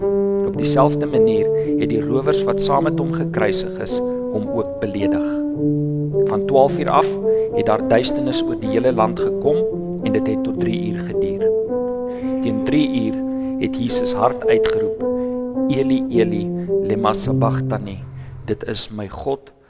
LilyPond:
\new Staff \with { instrumentName = "tuba" } { \time 4/4 \tempo 4 = 108 g4 d4 a4 d4 | g4 e4 fis4 b4 | cis'4 d'4 d4 g4 | f8 g8 a8 ais8 c'8 d'8 e'8 c'8 |
f8 g8 a8 f8 c'4 f4 | g8 a8 b4 c'2~ | c'4 b4 a4 b4 | c'4 f4 g4 c4 | }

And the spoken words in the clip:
Op dieselfde manier het die rowers wat saam met hom gekruisig is, hom ook beledig. Van 12 uur af het daar duisternis oor die hele land gekom en dit het tot 3 uur geduur. Teen 3 uur het Jesus hard uitgeroep: Eli Eli lema sabachthani. Dit is my God,